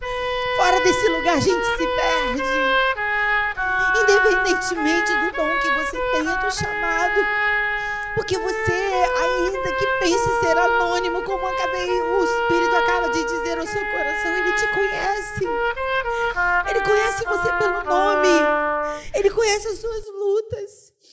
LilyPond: \new Staff \with { instrumentName = "oboe" } { \time 4/4 \tempo 4 = 101 b'2~ b'8 ais'8 b'4 | c''4 gis'4 fis'2 | gis'4 cis''4 b'8 fis'8 gis'4~ | gis'2 a'4 b'4 |
c''4 ais'2 c''4 | ais'2. gis'4~ | gis'2 ais'8 c''8 ais'8 f'8 | g'4 f'4 d'2 | }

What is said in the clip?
Fora desse lugar, a gente se perde. Independentemente do dom que você tenha, do chamado, porque você, ainda que pense ser anônimo, como acabei, o Espírito acaba de dizer ao seu coração, ele te conhece. Ele conhece você pelo nome. Ele conhece as suas lutas.